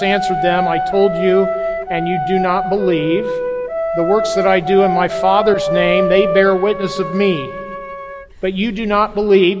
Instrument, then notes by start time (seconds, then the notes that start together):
flute
0.00 F#5
0.91 E5
1.84 F#5
2.77 B4
3.67 E5
4.61 F#5
5.08 E5
5.53 D5
6.44 C#5